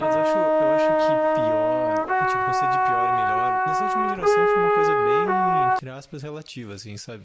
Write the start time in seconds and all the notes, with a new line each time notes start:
0.00 D#4
2.08 F#4
4.22 G#4
5.27 F#4